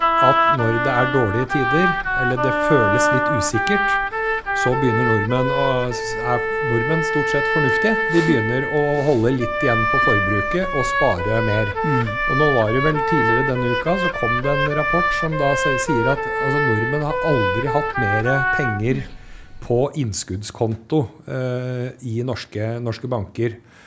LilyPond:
\new Staff \with { instrumentName = "oboe" } { \time 4/4 \tempo 4 = 102 e'4 d'4. g'4 fis'8 | d'2 g'4 a'8 g'8 | a'4 b'4 a'2~ | a'1 |
d''2 cis''4 b'4 | a'8 d''4 cis''8 a'4 b'8 c''8 | d''8 c''8 d''4 c''4 ais'8 a'8~ | a'4 b'4 a'8 g'8 fis'4 | }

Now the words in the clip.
at når det er dårlige tider, eller det føles litt usikkert, så begynner nordmenn å, er nordmenn stort sett fornuftige. De begynner å holde litt igjen på forbruket og spare mer. Mm. Og nå var det vel tidligere denne uka så kom det en rapport som da sier at altså, nordmenn har aldri hatt mer penger på innskuddskonto eh, i norske, norske, banker.